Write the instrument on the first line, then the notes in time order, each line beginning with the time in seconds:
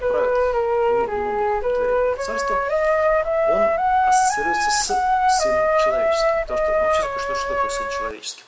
flute
0.00 B4
0.53 A#4
1.07 G#4
1.61 B4
2.16 C#5
2.69 D#5
3.24 E5
3.77 F#5
4.29 G#5
4.87 F#5
5.39 D#5
5.90 E5
6.48 D#5
7.02 C#5